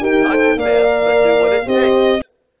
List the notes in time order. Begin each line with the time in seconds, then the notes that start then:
0.00 D#4 G4 A#4 G5
0.30 A4 C5
0.56 A#3 A#4 D5 F5
1.65 C4 G4 C5 D#5